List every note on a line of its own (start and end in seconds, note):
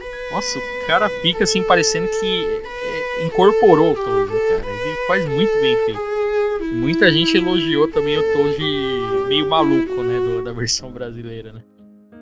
0.00 1.32 B4
1.32 2.64 A4
2.64 3.30 B4
3.31 3.95 A4
3.95 4.28 G4
4.29 4.62 A4
4.62 5.26 B4
5.26 5.92 A4
5.94 6.60 G#4
6.60 7.92 E4
7.93 8.59 A4
8.60 9.57 G4
9.57 9.86 E4
9.86 10.52 F#4